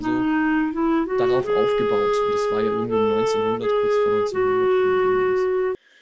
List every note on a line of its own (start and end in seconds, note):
0.00 0.72 D#4
0.72 1.05 E4
1.05 1.42 F#4
1.43 2.87 G#4
2.87 3.59 A4
3.59 4.31 G#4
4.31 5.75 F#4